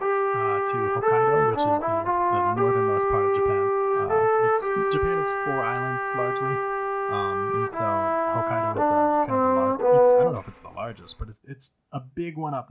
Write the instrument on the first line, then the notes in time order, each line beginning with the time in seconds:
trombone
0.00 G4
1.01 A4
1.55 D4
1.80 E4
2.05 F4
2.56 G4
4.08 A4
4.61 G4
7.72 E4
8.77 D4
9.27 C4
9.81 B3